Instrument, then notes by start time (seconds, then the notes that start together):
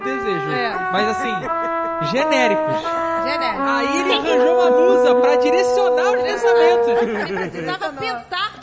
trombone
0.00 G4
0.72 F#4
1.45 E4
2.18 D#4
2.83 E4
3.55 C#4
4.26 B3
6.38 A#3